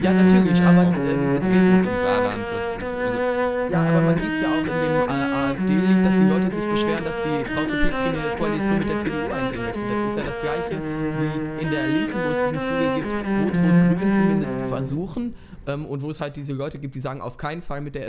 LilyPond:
\new Staff \with { instrumentName = "cello" } { \time 4/4 \tempo 4 = 129 fis4 f4 cis4 fis4 | b4 ais4 b2 | e4 dis'4 b4 cis'4 | fis2 gis4 ais4 |
dis'8 d'8 c'8 ais8 gis8 g8 gis8 ais8 | c'8 ais8 gis4 ais4 dis4~ | dis4 dis'4 b4 c'4 | gis8 g8 f4 g4 c4 | }